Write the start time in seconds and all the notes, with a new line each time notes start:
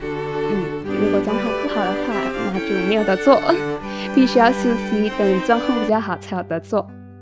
0.00 D3 D4 F#4 A4
0.83 G2 B3 D4 G4
1.24 G3 G4 B4 D5
1.48 A3
1.67 B3 D4 G4
2.10 C4 E5
2.32 D4 F5
2.53 C#4 E4 A4 G5
2.95 D4 F#5
3.37 D3
3.80 G3 B4 G5
5.06 C4 D#4 C5
5.47 B3 D4 D5